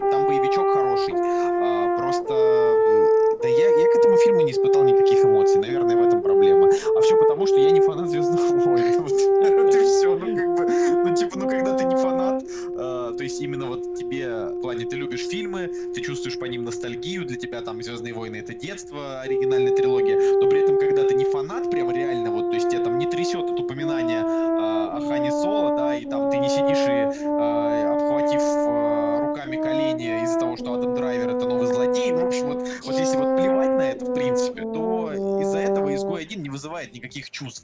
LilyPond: \new Staff \with { instrumentName = "horn" } { \time 4/4 \tempo 4 = 53 g'4 f'4 a'4 ais'4 | g'4 f'8 g'8 a'8 g'8 f'4 | g'4 f'4 c'4 f'4~ | f'1~ |
f'4 g'2 f'4~ | f'4 e'4 d'4 cis'4 | d'2 dis'8 e'8 b4~ | b4 c'4 b8 a8 g4 | }